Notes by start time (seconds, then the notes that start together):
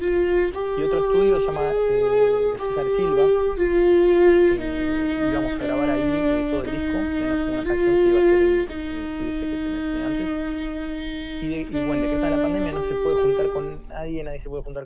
0.00 F4
0.54 G4
1.54 G#4
2.58 G4
3.57 F4
4.58 D#4
5.61 D4
6.65 D#4
7.65 F4
8.69 D#4
11.72 D4
12.72 G4